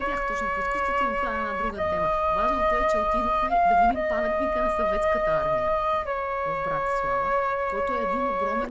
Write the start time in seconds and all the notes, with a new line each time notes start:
0.00 C#5
1.76 D#5
3.49 F5
3.93 D#5
6.05 C#5